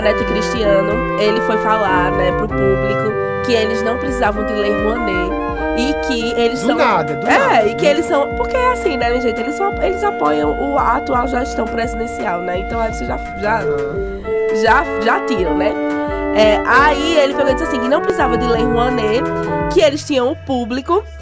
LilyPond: <<
  \new Staff \with { instrumentName = "trumpet" } { \time 4/4 \tempo 4 = 97 d''4 c''4 d''2 | e''4 d''2 dis''4 | f''8 g''16 gis''16 g''4 f''2~ | f''1~ |
f''1~ | f''2. e''4~ | e''4 fis''4 e''4 fis''8 e''8 | d''4 cis''4 b'2 | }
  \new Staff \with { instrumentName = "horn" } { \time 4/4 b'4 c''2 b'4 | c''4 b'2 c''4 | ais'1~ | ais'1~ |
ais'1~ | ais'2. a'4~ | a'2 g'4 fis'4~ | fis'8 gis'8 a'2 gis'4 | }
  \new Staff \with { instrumentName = "trombone" } { \time 4/4 g'2 a'4 f'4 | g'1 | f'4 dis'4 d'2~ | d'1~ |
d'1~ | d'1 | cis'4 d'2 cis'4 | d'8 e'8 fis'2 e'8 d'8 | }
  \new Staff \with { instrumentName = "tuba" } { \time 4/4 g8 f8 e4 f4 d4 | c4 g2 c'8 d'8 | dis'8 d'8 dis'4 ais2~ | ais1~ |
ais1~ | ais2 a8 g8 a4~ | a4 d'2 ais4 | b4 fis8 e8 d4 e4 | }
>>